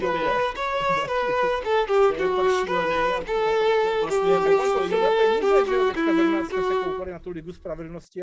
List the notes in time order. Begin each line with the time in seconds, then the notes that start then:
0.00 B4
0.56 C#5
1.07 B4
1.64 A4
1.87 G4
2.18 F#4
2.67 B4
3.27 A4
4.09 G4
4.90 A4
5.41 G4
5.67 F#4
5.95 E4
6.50 F#4